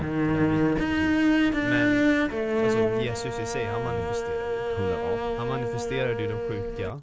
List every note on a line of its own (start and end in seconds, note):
0.00 0.77 D#3
0.79 1.52 D#4
1.52 2.29 D4
2.30 3.06 A3
3.06 6.90 A#3